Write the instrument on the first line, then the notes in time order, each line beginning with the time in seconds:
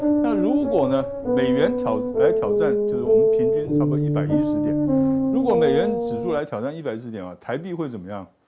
tuba
0.00 D4
0.63 C#4
1.25 B3
2.14 A3
2.43 G#3
3.05 A3
3.67 D3
4.29 D4
4.87 C4
5.47 A#3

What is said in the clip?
那如果呢，美元挑来挑战，就是我们平均差不多一百一十点。如果美元指数来挑战一百四十点啊，台币会怎么样？